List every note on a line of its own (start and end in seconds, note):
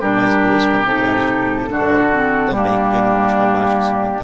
0.00 0.84 G3
0.00 0.86 D4
0.00 1.69 G4
0.00 0.85 A#4
0.84 1.68 C3
0.84 1.67 D#4
0.84 2.53 A4
1.67 2.50 D3
1.67 2.09 D4
1.67 2.54 F#4
2.12 2.54 C4
2.50 4.19 G3
2.50 4.22 A#3
2.50 4.22 D4
2.50 4.22 G4